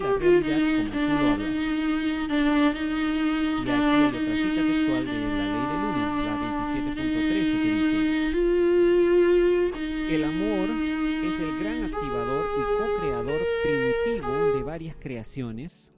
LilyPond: \new Staff \with { instrumentName = "viola" } { \time 4/4 \tempo 4 = 131 g'8 f'8 dis'4 d'4 dis'4~ | dis'4 d'4 dis'2 | d'4 dis'2 d'4~ | d'2.~ d'16 dis'8.~ |
dis'2~ dis'16 f'4.~ f'16~ | f'4~ f'16 dis'2~ dis'8.~ | dis'2 gis'2~ | gis'4 ais'2 gis'4 | }